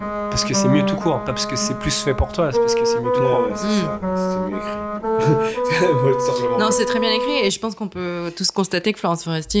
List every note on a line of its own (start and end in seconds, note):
0.00 0.50 G#3
0.51 0.99 G3
0.99 2.49 G#3
2.51 3.01 A#3
3.02 3.49 B3
3.49 3.99 G#3
4.01 4.50 F#3
4.50 5.00 G#3
5.01 5.51 A3
5.53 7.50 B3